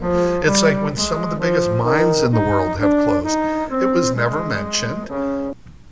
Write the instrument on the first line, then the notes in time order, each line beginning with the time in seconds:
bassoon
0.01 F3
0.45 G3
0.96 G#3
1.38 F3
1.83 D#3
2.32 D#4
2.79 D4
3.23 D#4
3.69 C4
4.15 G#3
5.08 C#3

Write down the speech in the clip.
Mm-hmm. It's like when some of the biggest mines in the world have closed, it was never mentioned.